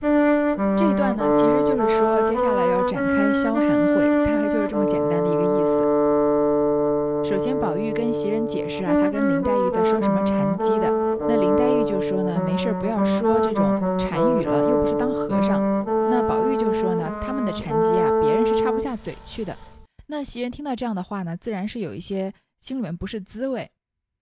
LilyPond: \new Staff \with { instrumentName = "bassoon" } { \time 4/4 \tempo 4 = 102 d'4 g4 d4 a4 | b4 cis'4 d'2 | d1~ | d2. d'8 cis'8 |
b8 a8 g4 a4 d4~ | d4 fis4 g8 a8 g8 fis8 | e8 d4. g4 a4~ | a4 gis4 a2 | }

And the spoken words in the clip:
这一段呢，其实就是说，接下来要展开消寒会，大概就是这么简单的一个意思。首先，宝玉跟袭人解释啊，他跟林黛玉在说什么禅机的。那林黛玉就说呢，没事不要说这种禅语了，又不是当和尚。那宝玉就说呢，他们的禅机啊，别人是插不下嘴去的。那袭人听到这样的话呢，自然是有一些心里面不是滋味。